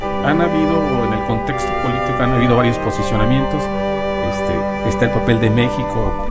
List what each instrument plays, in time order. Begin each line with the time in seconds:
0.00 cello G3, saxophone G4, flute B4, violin D5
1.48 cello B2, flute D5, violin F5
2.20 cello C3, violin D#5
2.57 cello D#3, flute C5
2.93 cello G3, violin D5
3.71 flute B4
5.53 saxophone D4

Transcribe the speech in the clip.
han habido, en el contexto político, han habido varios posicionamientos. Este, está el papel de México,